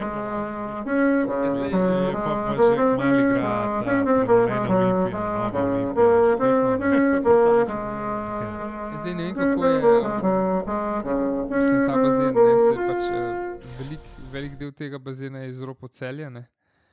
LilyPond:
\new Staff \with { instrumentName = "bassoon" } { \time 4/4 \tempo 4 = 141 gis2 cis'4 cis4 | fis4 gis4 ais8 c'8 cis'4 | gis4 cis'8 c'8 ais8 gis8 fis4 | gis4 cis4 ais4 c'4 |
cis'4 ais4 gis2~ | gis2 cis'8 c'8 ais8 gis8 | fis4 gis4 cis4 cis'4 | c'4 ais4 f'2 | }